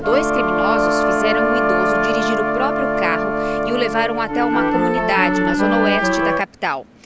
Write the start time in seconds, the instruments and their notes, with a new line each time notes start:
0.00 bassoon D3, clarinet A3, oboe F4, flute D5
4.27 clarinet D4, flute A4
4.50 bassoon E3, oboe G4
4.72 bassoon F3, oboe A4
4.92 clarinet A3
5.14 bassoon F#3, clarinet D4
5.56 bassoon G3, oboe G4, flute B4
5.98 bassoon F#3, clarinet E4, flute C#5
6.18 bassoon E3